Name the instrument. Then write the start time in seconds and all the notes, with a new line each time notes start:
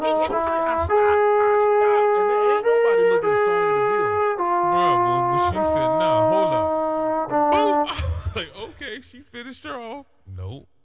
trombone
0.00 D#4
0.31 E4
0.88 G#4
2.63 A#4
3.22 G#4
4.37 F4
5.54 D#4
7.30 D4